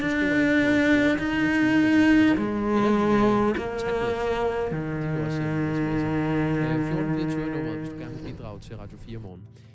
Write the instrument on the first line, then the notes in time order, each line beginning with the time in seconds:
cello
0.00 D4
1.19 D#4
2.37 G#3
3.57 A#3
4.71 D#3